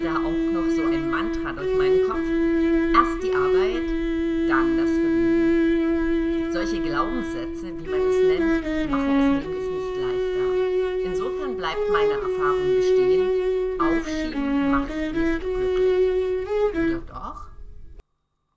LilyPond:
\new Staff \with { instrumentName = "viola" } { \time 4/4 \tempo 4 = 113 e'2. fis'4 | e'2 fis'4 e'4~ | e'1~ | e'2~ e'8. fis'4 e'16~ |
e'16 dis'8 cis'4 fis'2~ fis'16~ | fis'2 gis'4 fis'4~ | fis'2 e'8 dis'8 cis'4 | dis'8 e'8 fis'2 gis'8 e'8 | }